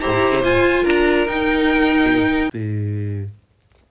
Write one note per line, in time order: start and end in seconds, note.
0.00 0.43 E4
0.00 0.43 G4
0.00 0.83 C5
0.00 0.42 A#5
0.43 0.85 F4
0.43 1.27 F4
0.43 0.85 G#5
0.83 1.27 D4
0.83 2.50 A#4
0.83 1.27 A#5
1.27 2.50 D#4
1.27 2.50 G5